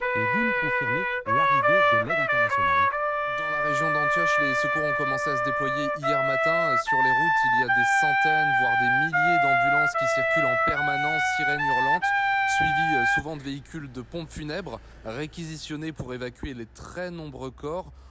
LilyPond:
\new Staff \with { instrumentName = "trumpet" } { \time 4/4 \tempo 4 = 145 b'2. cis''4 | d''4 e''8 d''8 cis''4 d''4~ | d''1~ | d''2~ d''8 e''4.~ |
e''8 a''2 g''4.~ | g''2 f''2 | e''2 fis''2 | a''4 g''2. | }